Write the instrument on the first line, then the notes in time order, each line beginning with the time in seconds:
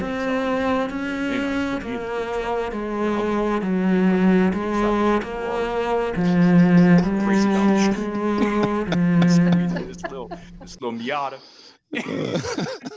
cello
0.00 C4
0.90 C#4
1.81 A#3
2.71 G#3
3.61 F#3
4.53 G#3
5.22 A#3
6.16 F3
7.03 G3
7.95 G#3
8.86 F3